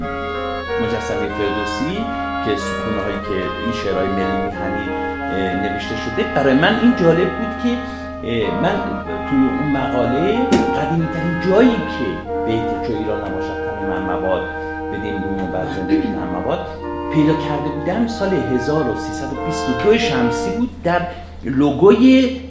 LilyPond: <<
  \new Staff \with { instrumentName = "flute" } { \time 4/4 \tempo 4 = 93 f''4 fis''2 f''4 | dis''2 f''4 gis''4 | f''4 dis''2.~ | dis''2. f''4 |
g''4 gis''2 f''4 | g''1~ | g''2 ais''4. gis''8 | g''2 f''2 | }
  \new Staff \with { instrumentName = "oboe" } { \time 4/4 cis''2 c''4 cis''4~ | cis''4 c''4 cis''4 gis'4~ | gis'1~ | gis'4 ais'4 gis'2 |
ais'4 gis'4 c''4 ais'4~ | ais'1~ | ais'1~ | ais'2 c''4 ais'4 | }
  \new Staff \with { instrumentName = "clarinet" } { \time 4/4 gis'4 ais'4 dis'4 cis'4 | ais'4 gis'2 cis'4~ | cis'4 c'2.~ | c'4 ais4 c'4 cis'4~ |
cis'4 dis'2 d'4 | dis'1~ | dis'2 f'2 | dis'2. d'4 | }
  \new Staff \with { instrumentName = "bassoon" } { \time 4/4 cis'8 c'8 ais4 gis2 | g4 gis4 cis8 dis8 f8 dis8 | cis4 gis2.~ | gis4 g4 gis4 cis'8 c'8 |
ais4 c'4 gis4 ais4 | dis1~ | dis4 dis'4 d'2 | dis'2 a4 ais4 | }
>>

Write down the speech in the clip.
مجسمه فردوسی که ستونه هایی که این شعرهای ملی میهنی نوشته شده. برای من این جالب بود که من توی اون مقاله قدیمی ترین جایی که بیت چو ایران نباشد تن من مباد بدین روم و بر پیدا کرده بودم سال 1322 شمسی بود در لوگوی